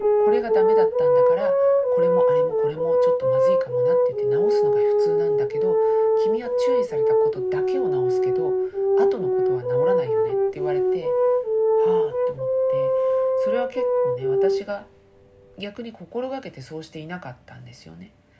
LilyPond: \new Staff \with { instrumentName = "horn" } { \time 4/4 \tempo 4 = 131 gis'4 a'4 b'4 cis''4 | b'4. a'8 b'4 c''4 | b'4 gis'2. | a'2 b'4 a'4 |
fis'2. g'4 | fis'4 b'4 a'8 g'8 fis'4 | b'4 a'4. b'8 c''4~ | c''2 b'4 g'4 | }